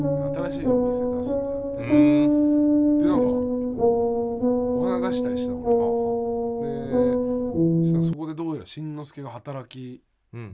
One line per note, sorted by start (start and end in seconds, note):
0.00 0.62 C#4
0.64 1.25 B3
1.25 1.88 C#4
1.89 3.13 D4
3.13 3.76 B3
3.78 4.40 A#3
4.40 5.64 B3
5.64 6.89 A#3
6.91 7.53 B3
7.53 8.13 E3